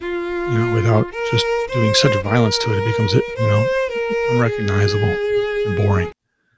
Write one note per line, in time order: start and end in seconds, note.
0.01 1.12 F4
1.12 1.67 A#4
1.67 2.23 C5
2.24 3.35 A#4
3.35 3.89 C5
3.89 4.44 A#4
4.44 6.11 G#4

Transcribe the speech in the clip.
You know, without just doing such violence to it, it becomes, you know, unrecognizable and boring.